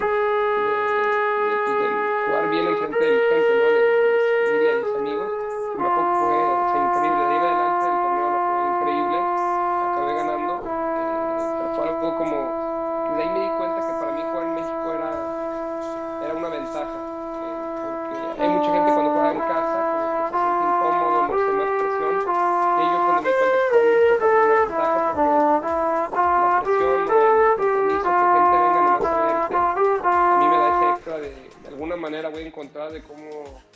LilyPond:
\new Staff \with { instrumentName = "trombone" } { \time 4/4 \tempo 4 = 62 gis'2. ais'4~ | ais'4 gis'4 f'2~ | f'2. e'4~ | e'1~ |
e'2. d'4 | e'4 f'4 g'4 f'4 | c''8 ais'8 a'8 e'8 d'8 e'8 f'8 g'8 | a'8 g'8 f'4 e'8 f'16 g'16 f'4 | }